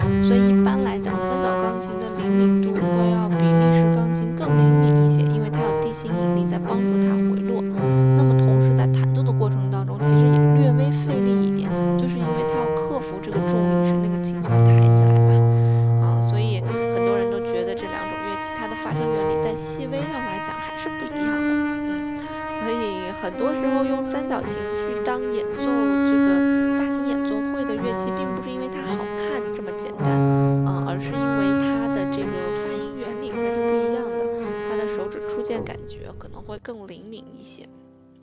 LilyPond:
\new Staff \with { instrumentName = "double bass" } { \time 4/4 \tempo 4 = 54 g4 fis4 g8 f8 e4 | d4 dis8 f8 g4 c4~ | c4 d4 g8 f8 dis4 | f4 ais,2 ais4 |
dis'4 dis4 dis'4 d'4 | dis'4 c'4 gis4 cis'4~ | cis'4 fis4 gis4 cis4 | cis'4 gis4 ais4 gis4 | }